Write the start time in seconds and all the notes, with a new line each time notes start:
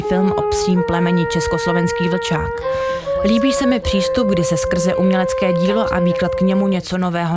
0.00 G#4
0.75 A#4
2.62 C5
3.03 C#5
3.82 C5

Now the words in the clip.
film o psím plemeni Československý vlčák. Líbí se mi přístup, kdy se skrze umělecké dílo a výklad k němu něco nového